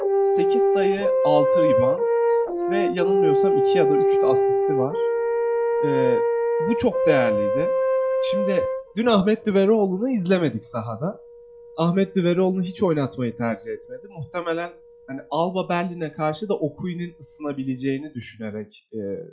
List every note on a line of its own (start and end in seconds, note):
0.00 0.98 G4
1.00 1.98 C5
1.98 2.47 A#4
2.48 2.96 F4
2.96 4.89 G4
4.89 6.86 A#4
6.91 8.86 C5
8.86 18.21 A#4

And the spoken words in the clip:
8 sayı 6 rebound ve yanılmıyorsam 2 ya da 3 de asisti var. Ee, bu çok değerliydi. Şimdi dün Ahmet Düveroğlu'nu izlemedik sahada. Ahmet Düveroğlu'nu hiç oynatmayı tercih etmedi. Muhtemelen hani Alba Berlin'e karşı da Okuyu'nun ısınabileceğini düşünerek e,